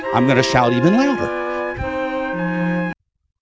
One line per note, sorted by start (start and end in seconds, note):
0.00 0.58 E4
0.00 0.60 G4
0.00 1.15 C5
0.00 0.61 A#5
0.60 1.17 F4
0.60 1.77 F4
0.60 1.77 G#5
1.15 1.75 B3
1.15 1.74 D5
1.77 2.32 C4
1.77 2.93 D#4
1.77 2.93 C5
1.77 2.35 G5
2.32 2.90 F3
2.32 2.93 G#5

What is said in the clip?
I'm going to shout even louder.